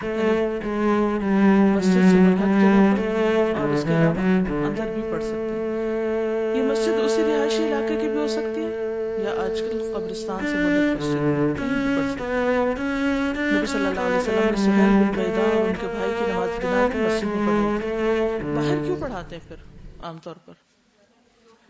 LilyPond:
\new Staff \with { instrumentName = "cello" } { \time 4/4 \tempo 4 = 101 a4 gis4 g4 fis4 | g4 a4 d8 e8 fis8 d8 | a1~ | a1~ |
a4. d'4 d4 cis'8~ | cis'8 b4 cis'4 d'8 cis'8 b8 | a8 g4 a4 ais4. | b8 a8 gis4 a4 d4 | }